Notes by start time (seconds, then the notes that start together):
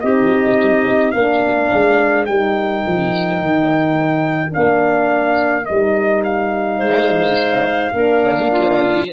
0.00 C4 D#4 G4 D#5
1.11 A#3 D4 A#4 F5
1.72 G#3
2.25 G3 D#4 G5
2.86 F3
3.41 D#3
4.50 A#3 D4 F5
5.65 G3 D#4 D#5
6.24 F5
6.77 G#3 C5
7.93 A#3 D4 A#4
8.51 F4